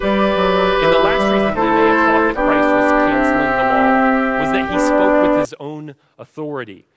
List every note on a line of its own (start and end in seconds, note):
0.00 0.35 G3
0.00 1.54 G4
0.00 1.52 B4
0.00 0.80 D5
0.35 0.74 F#3
0.81 1.17 E3
0.81 1.55 E5
1.17 1.54 G3
1.54 2.32 A3
1.54 2.35 E4
1.54 2.33 A4
1.54 2.33 C5
2.34 3.09 B3
2.34 3.52 D4
2.34 5.45 G4
2.34 3.11 D5
3.09 4.65 C4
3.09 4.66 E5
3.52 4.68 C4
4.68 5.45 B3
4.68 5.45 D4
4.68 5.45 D5